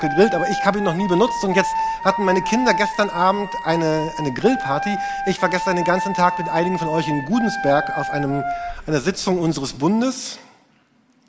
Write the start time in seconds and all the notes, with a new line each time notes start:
0.00 G5
0.71 G#5
0.97 A#5
1.49 A5
1.98 A#5
2.43 A5
2.92 A#5
4.41 G5
5.36 A5
7.31 G5
8.27 F5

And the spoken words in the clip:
gegrillt, aber ich habe ihn noch nie benutzt. Und jetzt hatten meine Kinder gestern Abend eine, eine Grillparty. Ich war gestern den ganzen Tag mit einigen von euch in Gudensberg auf einem, einer Sitzung unseres Bundes.